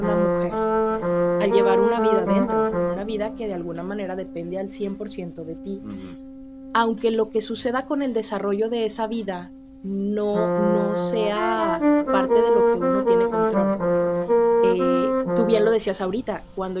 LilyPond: \new Staff \with { instrumentName = "bassoon" } { \time 4/4 \tempo 4 = 122 f4 a4 f4 ais4 | a8 g8 a8 f8 c'2~ | c'1~ | c'1~ |
c'1~ | c'4 f2 f'8 e'8 | d'8 c'8 ais4 c'8 ais8 a8 g8 | f4 ais4 c'4 f4 | }